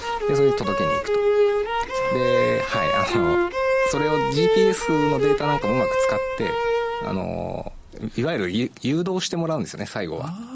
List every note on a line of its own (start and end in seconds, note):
0.00 0.20 A#4
0.20 0.62 G#4
0.63 1.04 C#5
1.06 1.65 G#4
1.65 1.86 A#4
1.88 2.69 C5
2.69 3.10 C#5
3.10 3.51 F4
3.51 3.93 C5
3.93 4.34 A#4
4.34 4.76 A4
4.79 5.19 A#4
5.19 5.39 G#4
5.40 5.61 A#4
5.61 6.39 C5
6.39 7.22 A#4